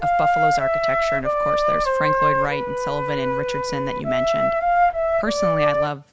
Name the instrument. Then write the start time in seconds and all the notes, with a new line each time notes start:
flute
0.00 F5
0.59 E5
1.23 D5
1.84 C5
2.47 B4
4.03 E5
4.60 F5
4.93 E5
5.25 D5